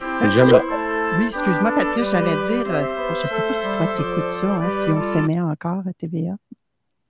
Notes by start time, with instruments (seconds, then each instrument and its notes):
0.00 bassoon C4, clarinet E4, oboe G4, flute C5
0.33 bassoon B3
0.69 bassoon A3, oboe A4
1.31 bassoon B3, clarinet D4, oboe G4, flute D5
1.66 oboe A4
1.94 bassoon G3, clarinet G4, oboe B4
2.63 bassoon C4, oboe C5, flute E5
2.95 bassoon B3
3.29 bassoon A3, clarinet A4
3.62 bassoon G3
3.93 bassoon F3, flute D5
4.61 bassoon G3, clarinet G4, oboe B4
4.94 clarinet F4, oboe A4